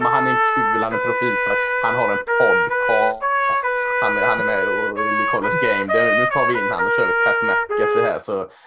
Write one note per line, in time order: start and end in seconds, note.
0.00 0.89 A4
0.91 2.26 B4
2.27 2.69 A#4
2.69 3.14 B4
3.20 3.62 C#5
3.62 4.95 B4
4.95 5.40 C#5
5.42 5.87 B4
5.88 6.30 D#5
6.30 6.52 C#5
6.53 6.76 B4
6.78 7.68 A#4
7.69 8.11 G#4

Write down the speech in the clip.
Men han är en kul, han är profilstark, han har en podcast han, han är med i College Game. Det, nu tar vi in han och kör vi Pat McAfee här så